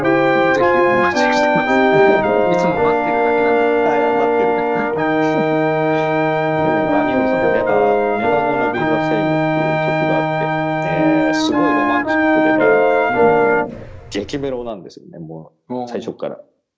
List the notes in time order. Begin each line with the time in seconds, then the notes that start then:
0.00 E4 G4 C5 G5
0.59 F4 G#5
1.11 B3 D4 D5 G5
1.65 C4 D#4 G4
1.93 G3
2.22 G#3 C5 F5
2.44 F3
2.76 A#3 D4 A#4
4.93 D#3 D#4 G5
6.57 D#4
6.85 D4
7.11 C4 C5
7.41 A#3
7.65 G#3 F5
8.20 A#3 D4 A#4
8.73 D#3 G5
8.79 D#4
10.95 D#4
11.50 D4 F4 G#5
12.03 D#4 G5
12.55 A3 C5 F5
13.14 A#3 D4 A#4